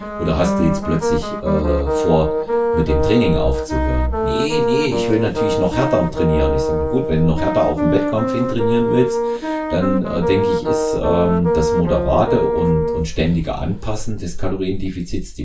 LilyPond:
\new Staff \with { instrumentName = "bassoon" } { \time 4/4 \tempo 4 = 147 gis4 g4 gis8 ais8 gis8 g8 | f8 dis4. ais4 dis4~ | dis4 dis'4 a4 ais4 | ais,4 dis4 dis'4 dis4~ |
dis2 dis'4 d'4 | c'4 ais2 dis'4 | c'8 gis8 ais4 dis4 a4 | ais4 f4 ais2 | }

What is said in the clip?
Oder hast du jetzt plötzlich äh, vor, mit dem Training aufzuhören? Nee, nee, ich will natürlich noch härter trainieren. Ich sage, gut, wenn du noch härter auf den Wettkampf hin trainieren willst, dann äh, denke ich, ist ähm, das moderate und, und ständige Anpassen des Kaloriendefizits die